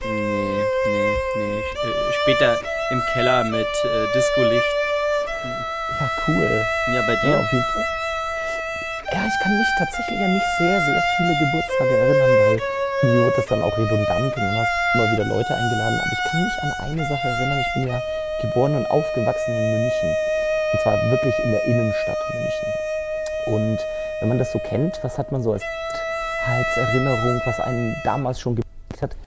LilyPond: \new Staff \with { instrumentName = "violin" } { \time 4/4 \tempo 4 = 68 c''2 d''4 e''4 | d''2 e''2~ | e''2~ e''16 g''4 f''8.~ | f''4~ f''16 c''4 cis''4 dis''8.~ |
dis''16 f''4 fis''2 f''8.~ | f''16 dis''2.~ dis''8.~ | dis''1~ | dis''4 e''2. | }